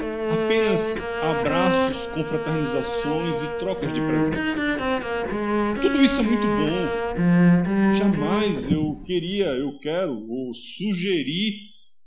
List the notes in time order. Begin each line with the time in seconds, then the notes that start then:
0.00 A3
0.99 A#3
1.47 C4
1.91 A#3
3.85 D#3
4.35 D#4
4.56 D4
4.79 C4
5.01 A#3
5.31 G#3
5.76 C#4
6.24 G#3
6.68 A#3
7.17 F3
7.65 G3
8.15 G#3